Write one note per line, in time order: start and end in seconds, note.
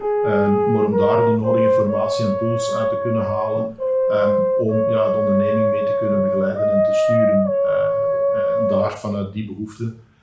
0.00 0.92 G#4
0.92 1.38 A#4
1.43 1.86 C5
1.86 3.74 C#5
3.78 4.67 C5
4.67 6.55 C#5
6.55 7.46 D#5
7.46 8.87 C#5